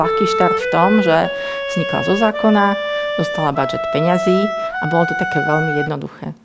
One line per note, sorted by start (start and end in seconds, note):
0.02 0.59 A4
0.59 1.18 B4
1.21 2.32 C#5
2.32 3.50 D5
3.54 4.71 E5
4.71 5.88 F#5